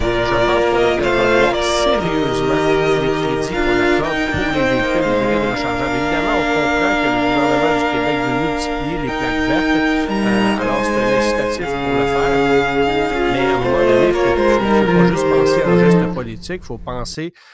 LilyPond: <<
  \new Staff \with { instrumentName = "violin" } { \time 4/4 \tempo 4 = 119 d''4. dis''8 f''4 d''4 | dis''2. f''4 | g''2 f''2~ | f''1~ |
f''2 g''2 | ais''4 gis''2 f''4~ | f''2.~ f''8 dis''8 | cis''8 c''8 ais'4 c''2 | }
  \new Staff \with { instrumentName = "violin" } { \time 4/4 ais'2 c''4 ais'4~ | ais'1~ | ais'4 c''2 ais'4~ | ais'1~ |
ais'1~ | ais'4 c''2 gis'4~ | gis'2~ gis'8 ais'8 c''4 | ais'2. a'4 | }
  \new Staff \with { instrumentName = "viola" } { \time 4/4 f'1 | g'2. f'4 | dis'2. d'4~ | d'1~ |
d'2 dis'2~ | dis'2. cis'4~ | cis'4. dis'8 f'8 fis'8 f'4~ | f'4 dis'8 f'8 g'4 f'8 dis'8 | }
  \new Staff \with { instrumentName = "cello" } { \time 4/4 ais,4 ais4 a4 ais4 | dis2. d'4 | dis'8 d'8 c'8 ais8 gis4 ais4~ | ais1~ |
ais2 dis'2 | g4 gis2 cis4~ | cis2 cis'4 a4 | ais8 gis8 g8 f8 dis4 f4 | }
>>